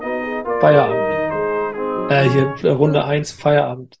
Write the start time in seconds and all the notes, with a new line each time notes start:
0.00 B3 D#4 F#4 D#5
0.22 G#4
0.44 A#3 F4 A#4 D5
0.68 G#3
0.86 G3 D#4 D#5
1.09 D#3
1.29 G#3 G#4 C5
1.73 C4 D#4 G#4
1.95 F#3
2.14 F3 C#4 G#4 C#5
2.38 C#3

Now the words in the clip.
Feierabend. Äh, hier äh, Runde 1, Feierabend.